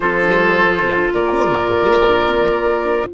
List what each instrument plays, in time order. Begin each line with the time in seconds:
0.00 bassoon F3, clarinet F4, oboe A4, flute C5
1.13 bassoon A#3, oboe A#4, flute D5